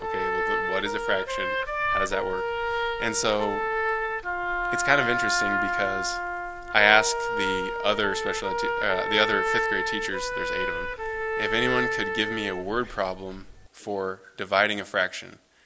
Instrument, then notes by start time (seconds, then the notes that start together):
oboe
0.00 A4
0.84 A#4
1.26 C5
1.66 D5
2.10 A#4
3.38 A4
4.23 F4
6.76 A#4
8.02 A4
8.42 A#4
8.87 A4
10.12 B4
10.97 A4